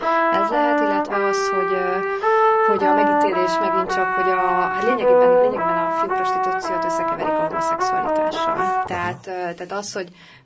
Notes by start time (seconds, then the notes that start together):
0.01 E4
0.51 D4
1.11 G4
2.21 A4
2.80 D4
3.31 E4
3.88 F#4
5.00 B3
5.57 E4
6.09 F#4
6.63 E4
7.23 D#4
7.51 E4
7.78 F#4
8.05 D#4
8.33 E4
8.57 F#4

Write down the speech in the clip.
ez lehet, illetve az, hogy hogy a megítélés megint csak, hogy a, hát lényegében, lényegében a fiúprostitúciót összekeverik a homoszexualitással. Tehát, tehát az, hogy